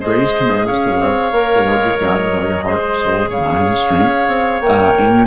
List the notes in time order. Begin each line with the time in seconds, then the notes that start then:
0.00 G#3 G#4 C5 D#5
0.65 C#4 C#5 F5
1.00 C4
1.31 A#3 A#4
1.65 G#3
1.98 F#3 D#5
2.65 G#3 G#4 C5
3.29 C#3 C#5 F5
3.98 C#4
4.27 C4
4.60 A#3 A#4 G5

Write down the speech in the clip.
greatest commandment is to love the Lord your God with all your heart, soul, mind, and strength uh, and your